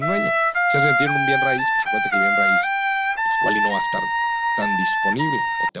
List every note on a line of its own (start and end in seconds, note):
0.00 0.53 E5
0.54 1.06 F5
1.06 1.58 G5
1.58 1.84 A5
1.85 2.11 G5
2.11 2.62 F5
2.62 3.15 G5
3.16 3.70 A5
3.70 4.61 A#5
4.61 5.14 A5
5.18 5.69 A#5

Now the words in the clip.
un año. Si haces en un bien raíz, pues acuérdate que el bien raíz, pues igual y no va a estar tan disponible o te